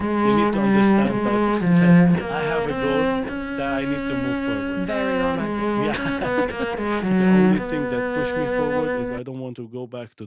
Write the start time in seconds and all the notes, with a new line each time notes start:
0.00 G#3
0.53 G3
1.08 G#3
1.60 F3
2.20 A#3
2.69 C4
3.28 C#4
4.88 C4
5.38 G#3
5.96 C#4
6.22 B3
6.50 A#3
6.77 G#3
7.02 F#3
7.57 B3